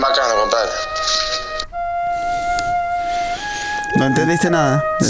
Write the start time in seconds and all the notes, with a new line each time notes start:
0.00 C#5
0.55 D#5
1.72 F5
3.37 G#5
4.47 D#5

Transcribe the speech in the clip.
bacano, compadre. ¿No entendiste nada de